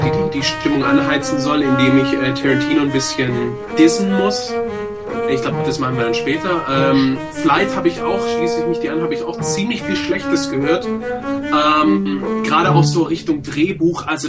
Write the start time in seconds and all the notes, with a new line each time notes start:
0.00 D#3
0.40 D#4
0.81 C#4
1.20 C4
1.62 C#4
2.48 D4
2.87 D#4
3.28 G#3
3.69 A#3
4.08 B3
4.47 A#3
4.67 G#3
5.12 A#3
5.51 D#3
5.92 A#3
6.32 D#4
6.76 D#3
7.15 D#4
7.34 D4
7.56 C4
7.96 A#3
9.39 D#3
9.80 D4
10.20 C#4
10.62 B3
10.83 A3
11.00 B3
11.22 C#4
11.42 D4
11.82 G3
12.25 A3
12.64 D3